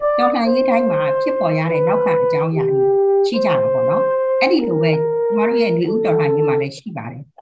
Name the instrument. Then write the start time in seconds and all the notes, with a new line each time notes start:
horn
0.00 D5
0.44 C5
1.66 B4
2.52 G4
3.32 C5
4.59 A#4
5.84 A4